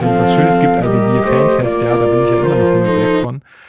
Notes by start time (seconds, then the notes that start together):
0.00 F3 C4 A4 F5
0.81 G3 G4 A#4 D#5
1.24 A3 C5
1.61 A#3 F4 D5
2.05 A#4
2.43 F3 C5
2.84 D#4 A4